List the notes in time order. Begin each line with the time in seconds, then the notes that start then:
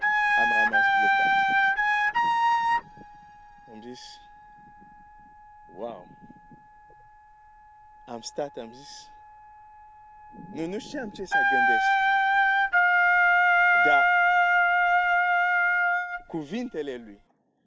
0.00 G#5
0.71 G5
1.76 G#5
2.14 A#5
2.81 G#5
11.31 G5
12.71 F5